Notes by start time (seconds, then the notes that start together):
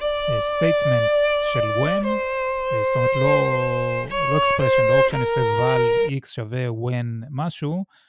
0.00 D5
2.03 C5
4.10 C#5
4.59 C5
5.12 A#4